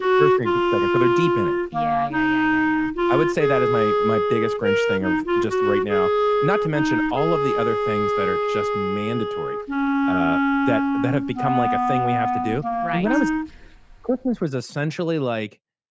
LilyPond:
\new Staff \with { instrumentName = "clarinet" } { \time 4/4 \tempo 4 = 143 fis'4 f'2. | ais4 dis'2 f'4 | gis'2. ais'4 | dis'8 f'8 fis'4 gis'2 |
dis'4 gis'2.~ | gis'2. cis'4~ | cis'2. b4~ | b2 ais4 dis'4 | }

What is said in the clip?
First and second. So they're deep in it. Yeah, yeah, yeah, yeah, yeah. I would say that is my my biggest Grinch thing of just right now. Not to mention all of the other things that are just mandatory, uh, that that have become like a thing we have to do. Right. When I was Christmas was essentially like